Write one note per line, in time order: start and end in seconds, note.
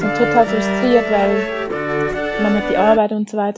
0.00 0.43 D3
0.00 0.43 A4
0.00 1.30 D5
0.00 0.43 F5
0.43 0.88 G3
0.43 0.86 A#4
0.43 1.70 E5
0.86 1.70 A3
0.86 1.06 A4
1.06 1.27 A#4
1.27 1.49 A4
1.27 1.67 C#5
1.49 1.70 G4
1.67 2.12 D3
1.67 2.16 F#4
1.67 2.10 A4
1.67 2.12 D5
2.12 2.34 D4
2.12 2.58 A4
2.12 2.77 D5
2.12 2.97 F#5
2.35 2.57 C#4
2.58 2.77 B3
2.58 2.98 D4
2.77 2.98 A3
2.77 2.98 C#5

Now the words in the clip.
man total frustriert, weil man hat die Arbeit und so weiter.